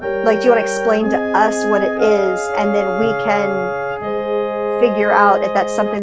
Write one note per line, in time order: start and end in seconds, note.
0.00 1.01 G3
0.00 0.99 A#4
0.00 1.00 C#5
0.00 1.00 G5
0.99 2.02 C4
0.99 5.99 G#4
0.99 2.49 D#5
0.99 1.98 G#5
1.98 3.01 C#4
1.98 3.98 F5
2.49 3.99 C#5
3.01 4.00 C#3
4.00 5.99 G#3
4.00 5.99 C5
4.00 5.99 D#5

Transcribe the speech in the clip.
like do you want to explain to us what it is and then we can figure out if that's something